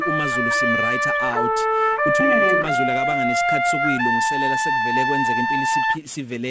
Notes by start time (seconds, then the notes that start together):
0.00 D5
1.35 A4
1.97 D5
2.67 F5
3.98 A5